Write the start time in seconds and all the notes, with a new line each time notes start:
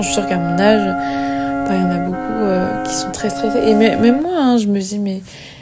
0.00 C#3 C#4 G#4 F5
1.05 C#4
2.08 C4 D#4 F#5
3.15 C#4 F5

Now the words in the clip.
Je suis sûre qu'à mon âge, bah, il y en a beaucoup euh, qui sont très stressés. Et même moi, hein, je me dis, mais,